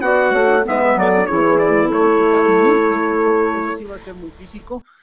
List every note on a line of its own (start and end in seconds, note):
0.00 0.32 B3
0.00 0.62 F#4
0.00 0.32 D5
0.00 0.64 F#5
0.32 0.65 A3
0.32 0.64 C#5
0.62 0.95 G#3
0.62 1.25 B3
0.62 0.98 E5
0.68 0.99 B4
0.95 1.27 F#3
0.95 1.28 A4
0.95 1.26 D5
1.26 1.91 E3
1.26 3.80 E4
1.26 1.87 G#4
1.26 1.57 C#5
1.58 1.90 D5
1.87 3.81 A3
1.87 3.76 A4
1.87 3.81 C#5